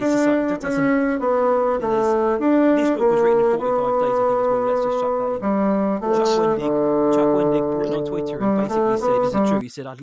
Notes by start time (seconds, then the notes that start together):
0.00 D4
0.61 C#4
1.19 B3
1.81 A3
2.39 D4
2.98 A#3
3.58 B3
5.41 G3
6.00 A3
6.58 D3
8.39 G3
8.68 A3
9.00 B3
9.32 G3